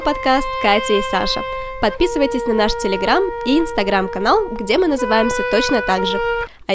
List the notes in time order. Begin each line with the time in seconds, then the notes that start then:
0.00 C5
1.98 A#4
4.96 B4
5.95 A#4